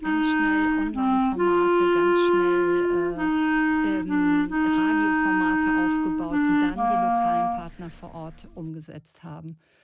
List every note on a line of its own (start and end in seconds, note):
0.00 0.90 D#4
0.92 1.35 C4
1.35 3.14 F4
3.14 4.04 D#4
4.05 4.48 D4
4.48 6.28 D#4
6.28 6.73 D4
6.73 7.64 A#3